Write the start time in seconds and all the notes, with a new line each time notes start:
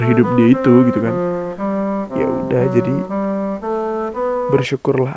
0.00 A3
0.22 B3
0.52 C4
1.04 F3
1.57 G3
2.08 C3
2.58 F#3
3.08 G3
3.60 A3
4.13 B3